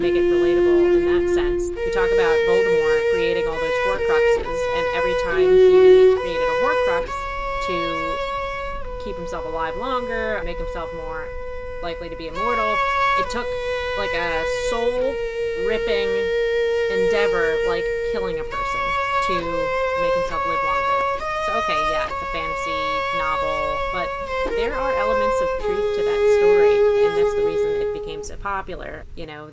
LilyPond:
\new Staff \with { instrumentName = "viola" } { \time 4/4 \tempo 4 = 68 f'2 ais'2 | b'8 ais'8 b'4 fis'4 b'4 | cis''2 b'2~ | b'2 cis''4 b'4~ |
b'4 ais'2.~ | ais'4 cis''4 c''4 cis''4 | dis''4 cis''2~ cis''8 c''16 ais'16 | c''4 gis'2. | }